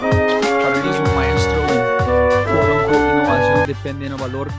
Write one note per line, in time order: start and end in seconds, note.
0.00 0.41 C4
0.00 0.42 D#4
0.00 0.82 G#4
0.00 0.41 D#5
0.41 0.82 C#4
0.41 1.62 C#4
0.41 0.83 F5
0.82 1.64 F#3
0.82 1.63 A#4
0.82 2.05 F#5
1.62 2.05 A#3
1.62 2.43 F#4
1.62 2.05 C#5
2.05 2.46 B3
2.05 2.44 B4
2.05 2.46 D5
2.44 2.88 C#4
2.44 2.84 E4
2.44 3.26 A4
2.44 2.87 E5
2.87 3.27 D4
2.87 3.65 D4
2.87 3.27 F#5
3.27 3.65 B3
3.27 3.65 B4
3.27 3.65 G#5